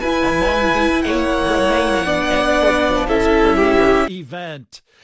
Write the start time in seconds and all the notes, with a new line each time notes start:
0.00 E4 B4 G#5
1.01 A#3 C#5 F#5
2.05 B3 D4 D5
3.07 C#4 E4 A4 E5
3.56 G4